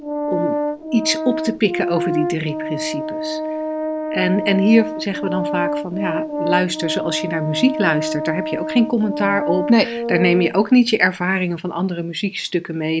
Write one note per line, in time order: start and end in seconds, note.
0.00 0.78 D4
0.80 1.58 D#4
1.61 2.36 F4
2.36 5.09 D#4
5.10 5.88 D4
5.91 6.27 D#4
6.27 6.64 D4
6.64 8.98 D#4
8.99 9.77 D4
9.78 10.55 A#3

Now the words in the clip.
om iets op te pikken over die drie principes. En, en hier zeggen we dan vaak van, ja, luister zoals je naar muziek luistert. Daar heb je ook geen commentaar op. Nee. Daar neem je ook niet je ervaringen van andere muziekstukken mee.